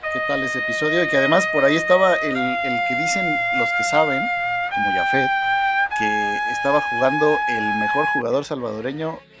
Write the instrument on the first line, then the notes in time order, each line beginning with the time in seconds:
trumpet
0.02 D#5
2.34 F5
4.71 G5
5.90 G#5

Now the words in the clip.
¿Qué tal ese episodio? Y que además por ahí estaba el, el que dicen los que saben, como Jafet, que estaba jugando el mejor jugador salvadoreño